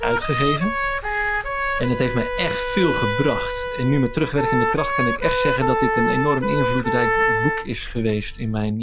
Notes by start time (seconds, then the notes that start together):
0.00 A#4
0.20 D#5
0.59 C#5
1.02 G#4
1.44 C#5
1.82 B4
4.36 A4
4.76 C#5
5.20 B4
5.60 A4
6.41 B4
6.84 A4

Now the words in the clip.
uitgegeven. En het heeft mij echt veel gebracht. En nu met terugwerkende kracht kan ik echt zeggen dat dit een enorm invloedrijk boek is geweest in mijn